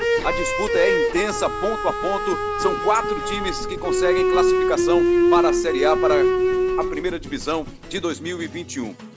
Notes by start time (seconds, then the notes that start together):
0.00 A#4
0.24 C5
0.67 A#4
1.15 G#4
3.84 F#4
4.75 F4
5.66 F#4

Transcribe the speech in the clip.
a disputa é intensa, ponto a ponto. São quatro times que conseguem classificação para a Série A, para a primeira divisão de 2021.